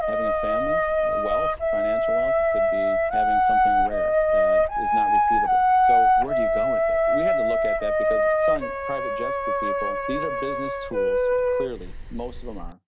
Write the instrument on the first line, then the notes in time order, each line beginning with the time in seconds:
flute
0.00 D#5
1.59 E5
3.10 F#5
3.89 D#5
4.68 G#5
5.46 F#5
6.27 E5
7.80 D#5
8.60 C#5
10.92 B4